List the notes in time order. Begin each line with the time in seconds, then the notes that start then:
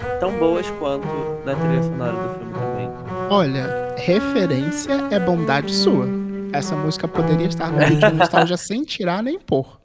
0.00 B3
0.28 A#3
0.53 G#3
1.03 D#3
1.56 E3
2.05 F#3
2.56 B2
3.07 F#3
3.59 B3
4.12 C#4
4.60 D4
4.87 C#4
5.14 B3
5.36 A3
5.61 G3
6.64 F#3
7.18 E3
7.70 D3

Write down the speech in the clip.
tão boas quanto na trilha sonora do filme também. Olha, referência é bondade sua. Essa música poderia estar no Future Nostalgia sem tirar nem pôr.